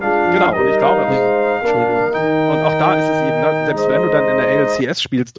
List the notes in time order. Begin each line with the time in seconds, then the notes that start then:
0.00 G#3 D4 F4 F5
0.25 F3
0.52 G3 D#4 A#4 D#5
0.80 F5
1.07 G#3 C5
1.61 A#3 D4 A#4
2.11 D#3 D#4 G5
3.73 G#3 C5 D#5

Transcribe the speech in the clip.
genau und ich glaube und ja, Entschuldigung und auch da ist es eben, ne, selbst wenn du dann in der ALCS spielst